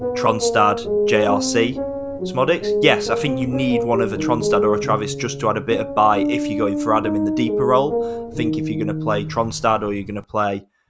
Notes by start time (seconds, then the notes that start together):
0.00 B3
0.40 A#3
0.84 G#3
1.26 C4
1.75 C#4
2.19 F#3
2.60 G#3
3.06 A#3
3.25 C4
3.52 C#4
3.70 A#3
3.91 G3
4.15 D#3
4.39 G#3
4.83 C#3
5.70 C#4
6.13 D4
7.03 D#4
7.46 G#3
7.89 A#3
8.35 D#3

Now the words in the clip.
Tronstad, JRC? Szmodics, yes, I think you need one of a Tronstad or a Travis just to add a bit of bite if you're going for Adam in the deeper role. I think if you're going to play Tronstad or you're going to play